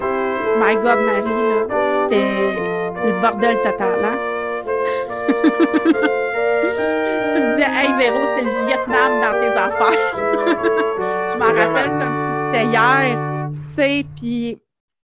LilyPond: <<
  \new Staff \with { instrumentName = "trumpet" } { \time 4/4 \tempo 4 = 142 c''2 e''4 c''4 | d''4 dis''2 d''4 | c''4 d''2 c''4 | d''2 f''2 |
g''2 gis''4 ais''4 | b''8 ais''16 c'''16 a''4 g''4 f''4 | e''8 d''8 cis''4 d''4 cis''4 | d''1 | }
  \new Staff \with { instrumentName = "horn" } { \time 4/4 g'4 a'4 b'4 a'4 | g'2 a'4 ais'4 | c''4 ais'2 c''4 | ais'2 c''4 d''4 |
dis''2. d''4 | c''16 dis''8. d''2~ d''8 c''8 | b'4 a'2.~ | a'1 | }
  \new Staff \with { instrumentName = "trombone" } { \time 4/4 e'1 | d'4 c'4 f'2~ | f'1~ | f'2. ais'4~ |
ais'2 dis'8 f'8 g'4 | c''4 f'4 g'4 a'4 | e'2 fis'4 g'8 e'8 | fis'1 | }
  \new Staff \with { instrumentName = "tuba" } { \time 4/4 c'4 a4 gis4 a4 | b4 c'4 f4 ais4 | a4 ais2 a4 | ais2 a4 ais4 |
dis'4 d'4 c'4 ais4~ | ais4 a4 ais4 a4 | gis4 a4 fis4 a4 | d1 | }
>>